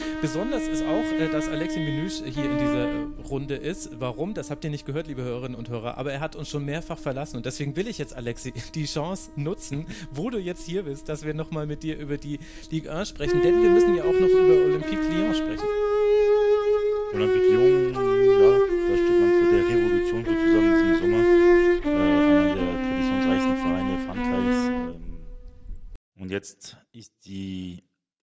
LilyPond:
\new Staff \with { instrumentName = "viola" } { \time 4/4 \tempo 4 = 77 dis'2. d'4 | dis'1~ | dis'1~ | dis'1~ |
dis'4 f'4 fis'4 dis'4 | gis'2 fis'4 g'4 | f'2 e'4 f'4 | d'4 c'2 b4 | }